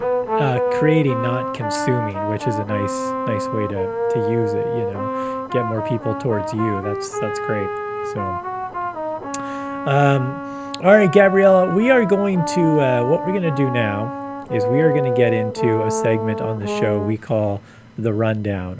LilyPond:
\new Staff \with { instrumentName = "trombone" } { \time 4/4 \tempo 4 = 112 b8 a8 b4 c'4 d'4 | dis'8 d'8 c'2 ais4~ | ais4~ ais16 c'4 f'8 dis'8 cis'8 dis'16~ | dis'16 f'8 g'8 gis'2 f'8 fis'16~ |
fis'16 f'8 dis'8 cis'2~ cis'8.~ | cis'16 fis'4.~ fis'16 e'4 d'4~ | d'4 cis'2 b4~ | b4 a2 gis4 | }